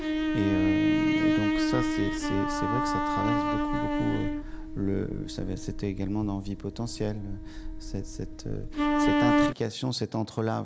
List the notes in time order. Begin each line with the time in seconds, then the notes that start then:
0.00 D#4
2.22 D4
4.41 D#4
8.77 D4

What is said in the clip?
Et, euh, donc ça, c'est vrai que ça traverse beaucoup, beaucoup euh, le, c'était également dans Vie potentielle, cette, cette, cette intrication, cet entrelac.